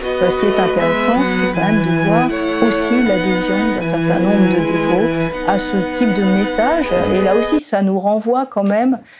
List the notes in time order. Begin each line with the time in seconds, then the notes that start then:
0.00 B3 F#4 B4 D#5
0.40 A3
0.74 G#3 B3 E5
1.15 F#3 F#5
1.54 E3 E4 G#5
2.29 A3 C#5 F#5
3.04 B3 D#4 B4
3.80 E3 E4 G#5
4.19 F#3
4.57 G#3
5.00 E3
5.31 B3 D#4 F#5
6.84 G#4 D#5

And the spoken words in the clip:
ce qui est intéressant, c'est quand même de voir aussi l'adhésion d'un certain nombre de dévots à ce type de message. Mmh. Et là aussi, ça nous renvoie quand même